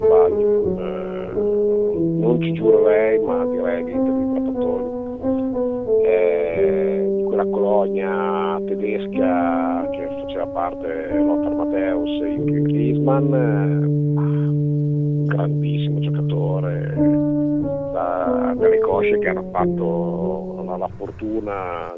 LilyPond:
\new Staff \with { instrumentName = "tuba" } { \time 4/4 \tempo 4 = 92 a8 gis8 fis4 gis4 e4 | a4 b4 c'4 b4 | c'8 b8 a4 g2~ | g2 c'4 cis'4~ |
cis'4 d'2 d4~ | d1~ | d2 d'4 cis'4 | b8 a8 gis8 fis8 f4 fis4 | }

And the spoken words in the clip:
sbaglio. Eh, non ci giurerei, ma direi l'Inter di Trappattoni. Eh, di quella colonia tedesca che faceva parte Lothar Matthäus e Jürgen Klinsmann, eh, grandissimo giocatore, da- dalle cosce che hanno fatto la, la fortuna